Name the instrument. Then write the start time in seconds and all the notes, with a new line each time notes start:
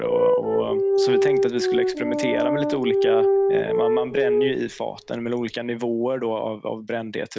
horn
0.00 B4
0.43 A4
0.67 G4
1.52 F#4
1.94 D4
2.81 G4
3.65 A4
4.11 G#4